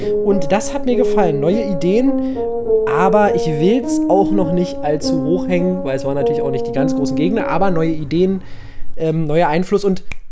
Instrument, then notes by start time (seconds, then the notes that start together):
tuba
0.00 G#3
0.29 C#4
0.90 G#3
1.50 C#4
2.05 C4
2.35 A#3
2.65 A3
3.25 A#3
3.82 D#4
4.41 C#4
5.02 C4
5.56 C#4
6.19 A#3
6.76 C4
7.36 C#4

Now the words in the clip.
und das hat mir gefallen. Neue Ideen, aber ich will es auch noch nicht allzu hoch hängen, weil es waren natürlich auch nicht die ganz großen Gegner, aber neue Ideen, ähm, neuer Einfluss und